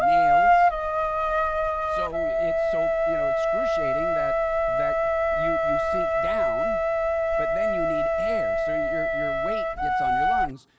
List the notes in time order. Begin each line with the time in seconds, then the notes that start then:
0.00 F5
0.69 D#5
2.11 E5
9.76 F#5